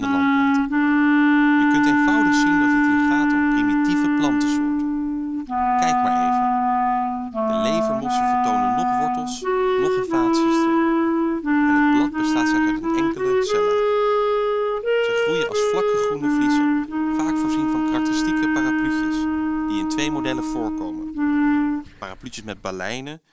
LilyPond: \new Staff \with { instrumentName = "clarinet" } { \time 4/4 \tempo 4 = 88 cis'4 d'2.~ | d'1 | b2~ b8. a4 b16~ | b4.~ b16 fis'4 e'4~ e'16~ |
e'8. d'4 dis'4 e'8 fis'8 gis'16~ | gis'4.~ gis'16 ais'4 gis'4 d'16~ | d'8. dis'2.~ dis'16~ | dis'2. d'4 | }